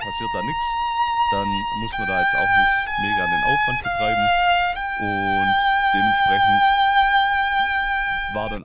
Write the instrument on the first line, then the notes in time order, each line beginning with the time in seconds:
violin
0.00 A#5
1.91 G5
2.86 G#5
3.84 F5
4.75 G5